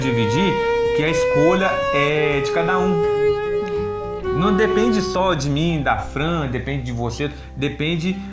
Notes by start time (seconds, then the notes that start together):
0.00 A#4
1.07 B4
1.58 C#5
2.15 G#4
4.22 F#4